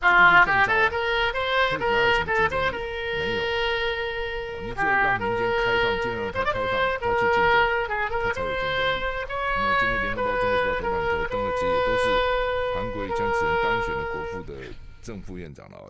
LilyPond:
\new Staff \with { instrumentName = "oboe" } { \time 4/4 \tempo 4 = 133 f'4 g'8 a'8 ais'4 c''4 | ais'4 a'8 c''8 ais'2~ | ais'2~ ais'8 g'4 ais'8~ | ais'2 c''16 d''16 c''4 ais'8~ |
ais'4. gis'8 ais'8 c''4.~ | c''8 cis''2 b'4. | ais'4 b'2.~ | b'4 ais'2. | }